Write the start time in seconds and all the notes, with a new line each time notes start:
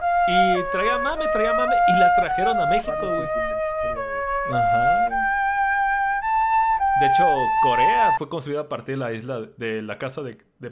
0.00 F5
0.54 C#5
1.14 D#5
1.67 F5
2.26 F#5
2.53 F5
2.83 D#5
3.95 C#5
4.52 F5
5.09 G5
6.21 A5
6.79 G5
7.35 A5